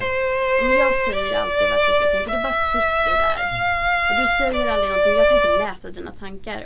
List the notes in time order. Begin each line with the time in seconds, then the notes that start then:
0.00 C5
1.12 D5
2.27 E5
3.36 F5
4.53 D5